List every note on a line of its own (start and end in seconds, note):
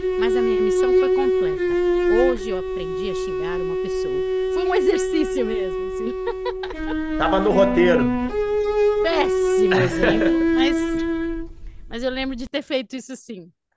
0.00 1.56 F#4
1.56 2.35 F4
2.38 6.72 F#4
6.72 7.50 D#4
7.50 8.29 B3
8.29 9.08 G#4
9.09 9.88 F#4
9.89 11.47 E4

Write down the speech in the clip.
mas a minha missão foi completa. Hoje eu aprendi a xingar uma pessoa. Foi um exercício mesmo, assim. Tava no roteiro. Péssimo exemplo, mas, mas eu lembro de ter feito isso sim.